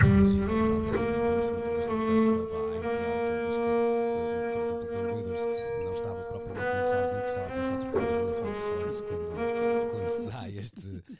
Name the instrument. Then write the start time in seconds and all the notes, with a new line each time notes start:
double bass
0.01 G3
0.47 A3
0.95 A#3
1.88 A3
2.81 A#3
6.58 B3
7.48 C4
7.98 A#3
8.43 G#3
9.36 A#3